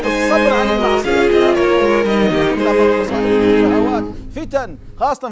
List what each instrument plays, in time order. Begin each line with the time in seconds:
0.00 cello G#3, viola D#4, violin C5 G#5
0.52 viola G#4, violin D#5
0.78 viola F#4, violin A#4
1.04 cello C#4, viola F4, violin G#4 F5
1.31 cello C4, violin D#5
1.54 cello A#3, violin A#4 C#5
1.80 cello G#3
2.05 cello G3, viola D#4, violin D#5
2.30 cello D#3, violin G4
2.54 cello G#3, violin G#4 C5
3.06 cello G#2, viola C4, violin D#4 G#4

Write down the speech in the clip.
الصبر عن المعصية. يا الله الدنيا كلها مصائب شهوات فتن خاصة